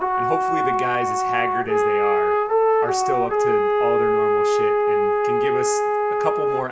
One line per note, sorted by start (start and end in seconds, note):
0.00 1.67 F#4
1.67 2.49 G#4
2.49 2.88 A4
2.88 3.30 F#4
3.30 6.63 G#4